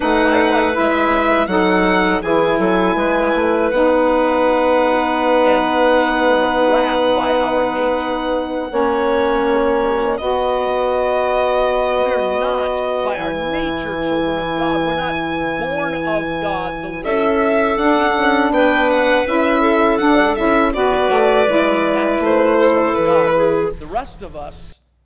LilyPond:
<<
  \new Staff \with { instrumentName = "violin" } { \time 4/4 \tempo 4 = 81 fis''4 e''4 fis''4 gis''4~ | gis''4 fis''2.~ | fis''1~ | fis''4.~ fis''16 dis''2~ dis''16~ |
dis''4.~ dis''16 gis''2~ gis''16~ | gis''2. e''4 | fis''4 g''8 fis''8 e''4 fis''8 e''8 | d''2 c''4 b'4 | }
  \new Staff \with { instrumentName = "clarinet" } { \time 4/4 b'2 a'4 gis'8 a'8 | b'1~ | b'2.~ b'8. cis''16~ | cis''4.~ cis''16 b'2~ b'16~ |
b'1~ | b'2. a'4~ | a'4 b'4. a'4. | b'2~ b'8 a'4 gis'8 | }
  \new Staff \with { instrumentName = "saxophone" } { \time 4/4 dis'4 e'4 dis'4 e'4~ | e'4 dis'2.~ | dis'2.~ dis'8. cis'16~ | cis'4.~ cis'16 fis'2~ fis'16~ |
fis'4.~ fis'16 e'2~ e'16~ | e'1 | d'2 e'4 d'8 e'8 | fis'4 e'2. | }
  \new Staff \with { instrumentName = "bassoon" } { \time 4/4 a4 gis4 fis4 e8 fis8 | gis8 a8 b2.~ | b2.~ b8. ais16~ | ais4.~ ais16 b2~ b16~ |
b4.~ b16 e2~ e16~ | e2. cis'4 | d'8 cis'8 b4 cis'4 d'8 cis'8 | b8 a8 gis4 a4 e4 | }
>>